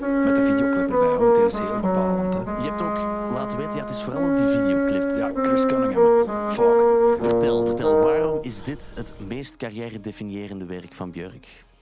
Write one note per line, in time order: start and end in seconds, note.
0.00 0.89 C#4
0.89 1.18 B3
1.18 1.49 A#3
1.53 1.82 G#3
1.82 2.43 F#3
2.45 4.11 G#3
4.11 5.33 C#4
5.33 5.94 C4
5.94 6.25 A#3
6.26 6.56 G#3
6.56 7.18 A#3
7.18 7.79 A#2
7.80 8.42 D#3